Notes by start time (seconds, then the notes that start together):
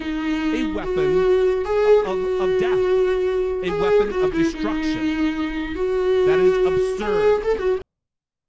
0.00 D#4
0.82 F#4
1.64 G#4
2.07 F#4
3.67 G#4
4.10 F#4
4.32 E4
4.53 D#4
5.75 F#4
7.00 G#4
7.43 A4
7.58 F#4